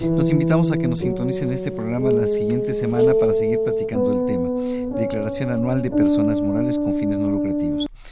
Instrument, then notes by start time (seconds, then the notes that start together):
tuba
0.00 E3
1.00 F#3
1.97 G#3
2.93 A3
3.93 B3
4.90 C#4
5.91 D4